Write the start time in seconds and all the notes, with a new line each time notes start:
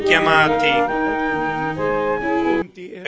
0.00 G3 D#4 G4 D#5
0.22 D#3
0.45 A#3 A#4 F5
0.69 D4
0.87 D#4 G5
1.31 D#3
1.75 G#3 C5 G#5
2.20 C#4 E4 G#4
2.44 B3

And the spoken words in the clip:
chiamati. er er